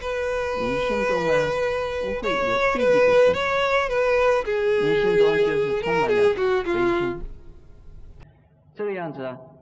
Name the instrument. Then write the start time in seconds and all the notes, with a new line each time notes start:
violin
0.00 B4
2.23 C#5
2.78 B4
3.33 C#5
3.89 B4
4.44 G#4
5.82 A#4
6.08 G#4
6.36 F#4
6.65 F4